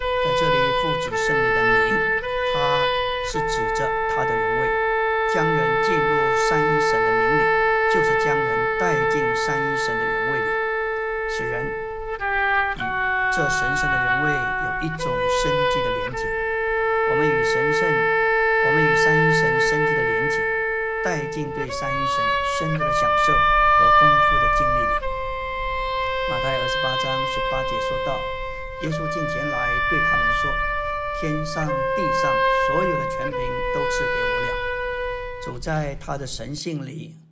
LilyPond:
\new Staff \with { instrumentName = "oboe" } { \time 4/4 \tempo 4 = 54 b'4 a'4 b'4 a'4~ | a'1~ | a'2. g'8 fis'8~ | fis'4. b'4 a'4.~ |
a'2.~ a'8 cis''8~ | cis''8 d''2 c''4.~ | c''2 d''2~ | d''8 c''4. b'2 | }